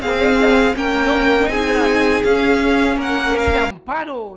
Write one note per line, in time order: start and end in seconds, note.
0.00 0.74 C4
0.00 0.76 G#4
0.00 0.75 F5
0.74 1.48 A#3
0.74 1.48 C#4
0.74 1.50 A#4
0.74 1.48 G5
1.48 2.22 C4
1.48 2.25 D#4
1.48 2.96 G#4
1.48 2.22 G#5
2.23 2.96 C#4
2.23 3.71 C#4
2.23 2.97 F5
2.96 3.71 A#3
2.96 3.71 A#4
2.96 3.38 F#5
3.38 3.71 F5